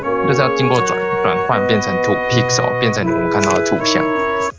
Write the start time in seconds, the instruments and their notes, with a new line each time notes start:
0.00 tuba A#3, trombone C#4, horn F#4, trumpet C#5
0.42 horn G#4
0.75 tuba F#3, trombone F#4, horn A#4
1.50 tuba B3, horn B4, trumpet D#5
2.30 tuba B2
3.02 trombone E4, tuba E4, horn G#4, trumpet B4
3.77 tuba D#4, horn A#4, trumpet C#5
4.14 tuba C#4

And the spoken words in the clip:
就是要经过转转换变成图 pixel，变成我们看到的图像。